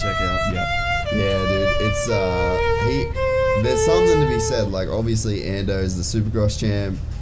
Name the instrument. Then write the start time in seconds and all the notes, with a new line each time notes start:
violin
0.00 E5
0.55 F5
1.05 D5
2.08 A#4
3.14 C5
3.63 A4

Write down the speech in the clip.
check out. Yeah. Yeah, dude. It's uh he there's something to be said, like obviously Ando is the supercross champ.